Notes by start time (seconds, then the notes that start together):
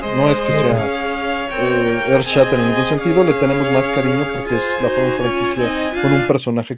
0.00 G#3 G#4 C5 D#5
0.75 C#4 C#5 F5
1.50 C4 A#4 G5
1.89 A#3
2.24 C4 G#4 D#5 G#5
2.97 C#4 C#5 F5
4.44 F4 C5 G#5
4.82 D#4 F#4
5.19 C#4 F4 C#5
5.56 C4 D#4 D#5
5.92 D4 F4 F5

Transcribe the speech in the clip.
No es que Muy sea eh, Earthshatter en ningún sentido. Le tenemos más cariño porque es la fran- franquicia con un personaje